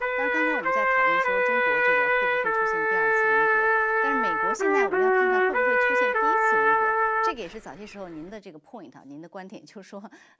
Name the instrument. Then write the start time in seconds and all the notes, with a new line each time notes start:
trumpet
0.00 B4
0.64 C5
1.24 B4
2.44 A4
4.59 G4
4.92 F#4
5.53 B4
6.14 A4